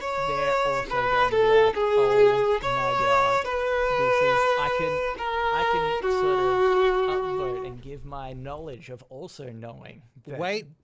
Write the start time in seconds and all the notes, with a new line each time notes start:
0.00 C#5
0.90 B4
1.31 A4
1.74 G#4
2.61 C#5
3.44 B4
5.18 A#4
6.01 F#4